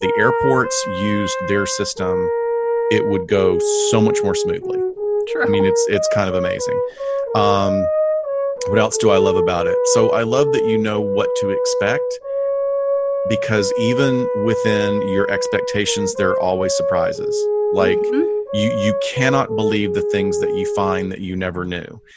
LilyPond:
\new Staff \with { instrumentName = "horn" } { \time 4/4 \tempo 4 = 91 ais'4 c''2 ais'4~ | ais'4 gis'2 fis'8 gis'8 | ais'4 dis''8 cis''8 b'8 cis''8 ais'8 dis''8~ | dis''8 cis''8 b'8 a'4 b'4 a'8~ |
a'8 b'2 cis''4.~ | cis''8 b'2.~ b'8 | ais'8 c''8 cis''4 gis'2 | cis''4 b'8 a'8 gis'2 | }